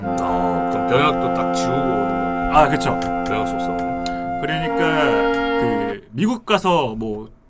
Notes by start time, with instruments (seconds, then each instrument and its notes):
0.00 bassoon F3, clarinet C4, oboe A4, flute F5
4.61 bassoon A#3, clarinet C#4, oboe A#4